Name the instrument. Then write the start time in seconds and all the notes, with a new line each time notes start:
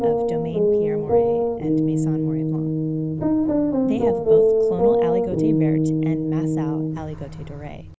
tuba
0.00 A#3
0.53 G#3
1.09 A#3
1.60 D#3
3.21 D#4
3.48 D4
3.71 C4
3.99 A#3
4.24 A3
4.78 A#3
5.33 D#3